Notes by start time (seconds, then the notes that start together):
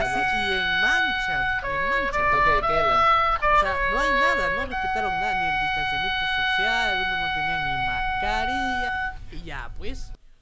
0.00 F#5
1.62 C#5
2.12 D5
2.62 E5
3.41 D5
3.64 C#5
4.70 F#5